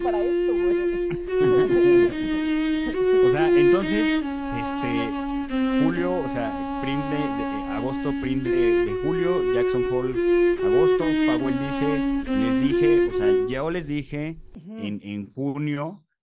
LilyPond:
\new Staff \with { instrumentName = "viola" } { \time 4/4 \tempo 4 = 142 f'2. fis'4 | f'4 dis'2 fis'4 | f'4 dis'4 cis'2~ | cis'4 c'4 cis'2~ |
cis'1 | f'4 fis'2. | f'4 fis'4 dis'4 cis'4~ | cis'4 c'4 f'4 fis'4 | }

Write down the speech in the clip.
para esto, güey. o sea, entonces, este, julio, o sea, print de, eh, agosto, print de, julio, Jackson Hole, agosto, Powell dice, les dije, o sea, yo les dije en, en, junio